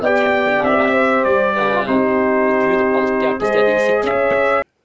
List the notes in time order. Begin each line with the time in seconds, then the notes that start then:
0.00 B3 G4 D5 G5
0.63 C4 E5
0.91 C5
1.24 G3 D5
1.53 B4
1.72 F4
1.85 C4 D#4 G4 C5
3.39 G#3 G#4 C5 D#5
4.03 C#4 C#5 E5